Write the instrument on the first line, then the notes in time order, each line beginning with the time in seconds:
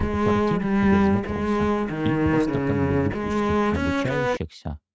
cello
0.00 G#3
0.61 G3
1.26 G#3
1.89 D#3
2.48 C#3
3.13 G#3
3.75 C#4
4.08 B3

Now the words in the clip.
эту картинку без вопроса и просто как бы выпустить обучающихся